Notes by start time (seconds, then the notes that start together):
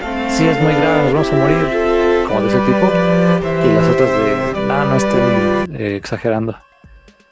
0.00 A3 C4 A4 F5
0.57 B3 D4
1.15 C4 E4 G4 E5
1.70 F4 A4
2.27 G3 G4 B4 D5
2.85 F3
3.41 E3 C5 E5
3.97 C3
4.53 G3 B4 D5
5.10 F4